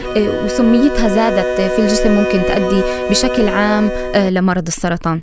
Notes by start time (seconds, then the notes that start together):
0.00 B3 F#4 B4 D#5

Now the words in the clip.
آه، وسميتها زادت في الجسم ممكن تؤدي بشكل عام لمرض السرطان.